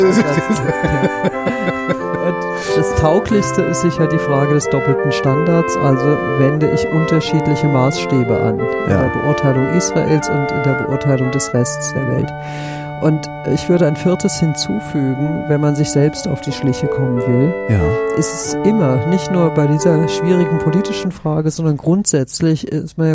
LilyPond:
<<
  \new Staff \with { instrumentName = "trumpet" } { \time 4/4 \tempo 4 = 91 c''4 d''4 e''4 d''4~ | d''4 c''4 d''4 e''8 d''8 | c''4 d''4 e''4 f''4~ | f''4 e''8 d''4 e''8 f''16 g''16 f''8~ |
f''8 e''4 d''4 fis''4.~ | fis''1~ | fis''2 e''2 | fis''2 b'2 | }
  \new Staff \with { instrumentName = "horn" } { \time 4/4 g'2. a'4 | g'8 f'8 e'4 a'4 g'4~ | g'8 f'4. ais'2 | a'8 g'4 f'4 ais'4 a'8~ |
a'1~ | a'1~ | a'4 b'2 a'4~ | a'2 g'2 | }
  \new Staff \with { instrumentName = "trombone" } { \time 4/4 e'4 d'4 c'2 | b4 c'2 ais4 | c'2 ais8 c'8 d'4 | c'8 ais8 c'8 d'2~ d'8~ |
d'4 cis'8 d'2~ d'8~ | d'1~ | d'2. cis'4 | d'1 | }
  \new Staff \with { instrumentName = "tuba" } { \time 4/4 c'4 b4 c'4 f4 | g4 c4 f4 g4 | a4 ais8 a8 g4 d8 e8 | f8 g8 a8 ais8 a8 g4 a8~ |
a4. d2~ d8~ | d2. d'4~ | d'8 cis'8 b8 a8 g4 a4 | d2 g2 | }
>>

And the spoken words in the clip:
Ja. und das, ja. Und das Tauglichste ist sicher die Frage des doppelten Standards. Also wende ich unterschiedliche Maßstäbe an in Ja. der Beurteilung Israels und in der Beurteilung des Rests der Welt. Und ich würde ein viertes hinzufügen, wenn man sich selbst auf die Schliche kommen will. Ja. Ist es immer, nicht nur bei dieser schwierigen politischen Frage, sondern grundsätzlich ist man ja